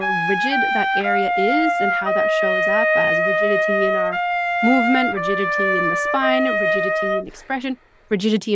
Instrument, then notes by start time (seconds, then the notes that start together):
trumpet
0.00 G#5
0.50 G5
1.03 F5
2.05 D#5
4.11 F5
5.15 D5
6.21 D#5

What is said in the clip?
rigid that area is, and how that shows up as rigidity in our movement, rigidity in the spine, rigidity in expression, rigidity